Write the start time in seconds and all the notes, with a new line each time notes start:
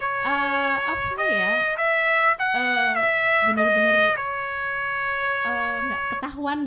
0.00 C#5
1.17 D#5
1.77 E5
2.38 F#5
2.95 E5
3.56 D#5
4.16 C#5